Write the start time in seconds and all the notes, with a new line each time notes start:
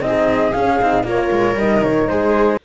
0.00 C4 D#4 D#5
0.07 G#4
0.52 C#4 F5
0.81 C4 D#4
1.03 A#3 F4 A#4 C#5
1.30 G#3
1.55 G3 D#4 D#5
1.82 D#3 C#5
2.07 G#3 G#4 C5